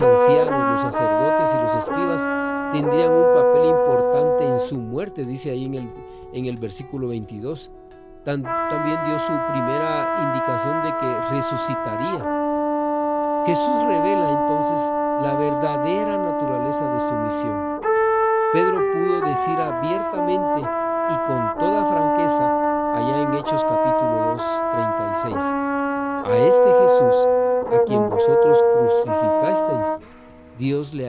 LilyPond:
\new Staff \with { instrumentName = "trombone" } { \time 4/4 \tempo 4 = 64 b8 cis'8 dis'4 cis'4 b4~ | b4 fis'2.~ | fis'4 e'2.~ | e'4 d'2.~ |
d'2. a'4 | g'8 fis'8 e'8 d'8 e'4 d'4~ | d'4 dis'4 e'4 cis'4 | b4. ais16 gis16 ais4 dis'4 | }